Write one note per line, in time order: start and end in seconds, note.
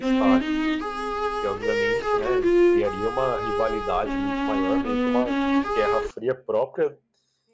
0.01 0.40 C4
0.40 0.80 D#4
0.80 1.61 G#4
1.62 2.01 A#4
2.01 2.22 G#4
2.24 2.42 F#4
2.42 2.82 F4
2.85 4.05 G#4
4.05 4.84 C#4
4.84 5.24 B3
5.26 5.64 C#4
5.64 6.04 G#4